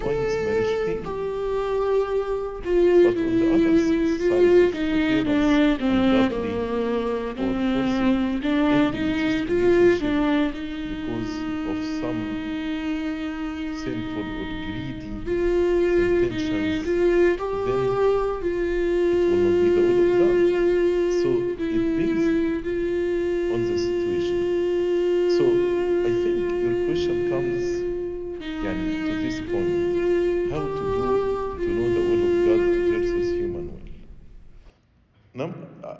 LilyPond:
\new Staff \with { instrumentName = "viola" } { \time 4/4 \tempo 4 = 57 a'4 g'4. f'8 e'4 | f'8 dis'8 d'8 c'8 ais4 c'4 | d'8 dis'8 f'8 d'8 dis'2~ | dis'2~ dis'8 f'4 dis'8 |
f'8 g'4 f'2~ f'8~ | f'8 e'4 f'2~ f'8~ | f'2. dis'4 | f'4 g'4 f'2 | }